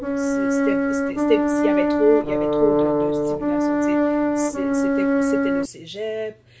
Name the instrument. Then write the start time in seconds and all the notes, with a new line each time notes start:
bassoon
0.00 C#4
1.14 D4
2.24 D3
3.39 D4
4.52 C#4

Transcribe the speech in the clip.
C'est- C'était, il y avait trop, il y avait trop de, de stimulation. C'était, c'était le cégep.